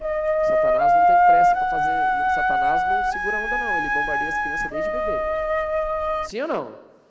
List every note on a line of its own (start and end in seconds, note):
0.00 0.78 D#5
0.78 1.54 F5
1.54 3.11 F#5
3.11 4.69 G#5
4.70 6.28 D#5